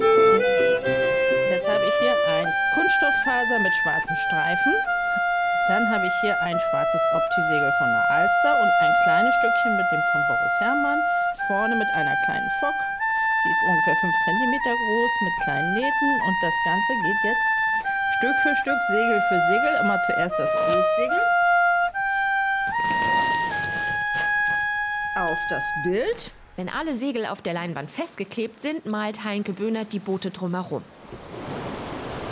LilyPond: \new Staff \with { instrumentName = "clarinet" } { \time 4/4 \tempo 4 = 74 a'8 b'8 c''4 d''4 g''4 | a''4 g''4 f''2 | e''4 f''2.~ | f''2 g''2 |
a''2 ais''4 g''8 a''8 | ais''4 a''4 g''4 f''4~ | f''4 dis''4 f''4 g''4 | ais''4 gis''2. | }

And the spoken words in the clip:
Jetzt habe ich hier ein Kunststofffaser mit schwarzen Streifen. Dann habe ich hier ein schwarzes Opti-Segel von der Alster und ein kleines Stückchen mit dem von Boris Herrmann. Vorne mit einer kleinen Fock. Die ist ungefähr 5 cm groß mit kleinen Nähten und das Ganze geht jetzt Stück für Stück, Segel für Segel. Immer zuerst das Großsegel. Auf das Bild. Wenn alle Segel auf der Leinwand festgeklebt sind, malt Heinke Böhnert die Boote drumherum.